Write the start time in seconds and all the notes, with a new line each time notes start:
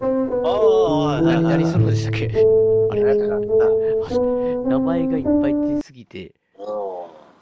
0.01 C4
0.29 B3
0.58 A3
0.87 D3
1.17 E3
1.74 A2
2.34 A3
2.91 G#3
3.48 A3
4.10 B3
4.64 C4
5.24 D4